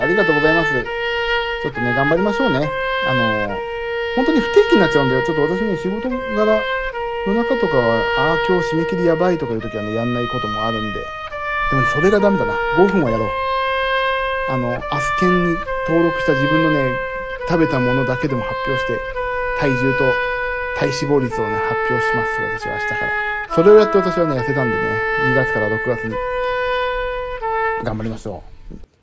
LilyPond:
\new Staff \with { instrumentName = "oboe" } { \time 4/4 \tempo 4 = 69 a'4 ais'4 gis'8 ais'8 c''4 | ais'2. c''4 | ais'2. dis''4~ | dis''4 d''4 ais'4 c''4~ |
c''4 d''4 c''2 | b'4 c''4 b'2~ | b'8 a'4. gis'4 e'4 | a'2 b'4. a'8 | }